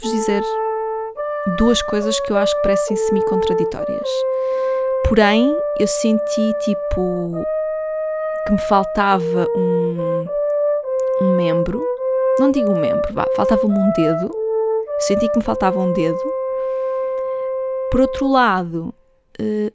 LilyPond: \new Staff \with { instrumentName = "horn" } { \time 4/4 \tempo 4 = 104 a'2 d''4. cis''8 | d''4 a'4. d''8 c''4~ | c''4 d''2.~ | d''8. dis''2. ais'16~ |
ais'4~ ais'16 c''8 d''4 c''4~ c''16~ | c''16 b'8 c''4 d''4 c''4 e''16~ | e''8. a'4 d''4 c''4~ c''16~ | c''1 | }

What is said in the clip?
vos dizer duas coisas que eu acho que parecem semi-contraditórias. Porém, eu senti tipo que me faltava um, um membro. Não digo um membro, faltava-me um dedo. Senti que me faltava um dedo. Por outro lado, uh,